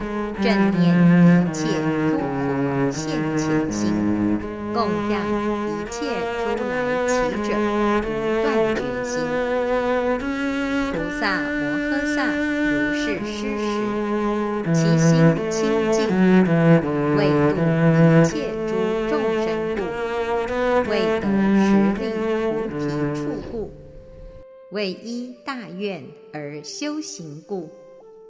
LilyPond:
\new Staff \with { instrumentName = "cello" } { \time 4/4 \tempo 4 = 82 gis8 g8 f4 dis4 cis4 | dis4 gis,4 gis2 | ais4 b4 gis4 a4 | b2 cis'4 d'4~ |
d'2 gis2 | e4 a4 fis8 e8 d4 | e4 a2 ais4 | b8 a8 g4 a4 d4 | }